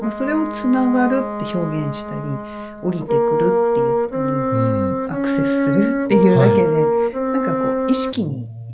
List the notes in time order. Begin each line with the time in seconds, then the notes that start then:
0.00 G#3
3.06 A#3
4.10 C4
5.09 C#4
6.09 A#3
7.12 C4